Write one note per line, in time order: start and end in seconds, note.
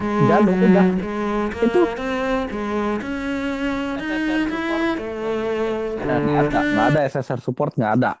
0.00 0.47 G#3
0.47 0.97 F#3
1.02 1.52 G#3
1.52 1.97 A#3
1.97 2.47 C4
2.50 3.00 G#3
3.01 3.99 C#4
3.99 4.49 D#4
4.49 4.97 E4
4.97 5.97 A3
6.03 6.51 D3
6.51 6.98 D4